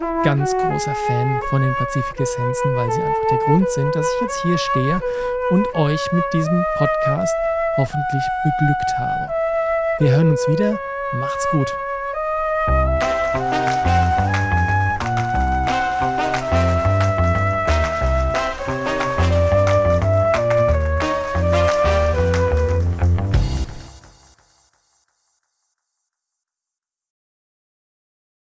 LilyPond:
\new Staff \with { instrumentName = "flute" } { \time 4/4 \tempo 4 = 84 e'8 fis'8 gis'4 cis''4 b'4 | a'4 b'4 cis''4 b'4 | cis''4 dis''4 e''4 fis''4~ | fis''4 e''4 b'4 cis''4~ |
cis''4 dis''4 e''8. fis''4~ fis''16 | gis''4 fis''2 e''4~ | e''2 cis''4 d''4 | e''8 d''8 cis''4 d''4 b'4 | }